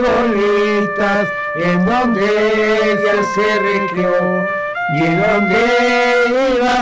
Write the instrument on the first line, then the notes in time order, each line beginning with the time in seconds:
trumpet
0.00 D5
2.35 E5
2.77 D5
3.16 C5
3.96 D5
4.74 F5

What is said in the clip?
bolitas, en donde ella se recreó y en donde iba